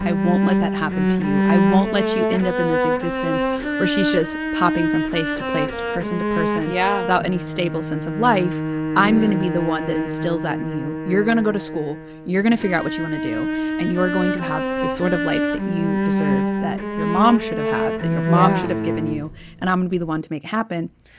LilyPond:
\new Staff \with { instrumentName = "cello" } { \time 4/4 \tempo 4 = 100 g4. fis8 g4 a4 | b4 c'4 d'4 dis'4~ | dis'8 d'8 c'8 ais8 gis4 ais4 | dis1~ |
dis1~ | dis4 dis'2~ dis'16 d'8. | c'4 d'4 g2 | gis4 a4 e4 a,4 | }